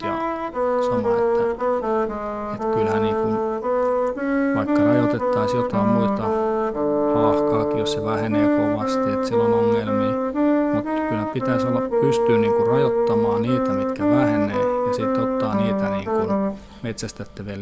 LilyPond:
\new Staff \with { instrumentName = "bassoon" } { \time 4/4 \tempo 4 = 116 e'4 b4 ais4 b8 a8 | gis4 a2 b4 | cis'4 d'4 b4 g4 | a4 d2. |
d'4 c'4 ais4 c'4 | d'4 dis'4 c'4 ais4~ | ais2 c'4 d'4 | b4 c'4 g4 a8 g8 | }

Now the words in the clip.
ja sama, että, että kyllähän niin kuin, vaikka rajoitettaisiin jotain muita haahkaakin, jos se vähenee kovasti, että silloin on ongelmia, mutta kyllä pitäisi olla, pystyä niin kuin rajoittamaan niitä, mitkä vähenee, ja sitten ottaa niitä niin kuin metsästettävien